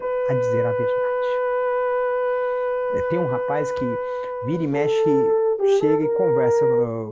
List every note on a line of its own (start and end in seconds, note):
0.00 4.71 B4
4.72 5.59 A4
5.59 5.80 G4
5.80 6.01 A4
6.01 6.88 A#4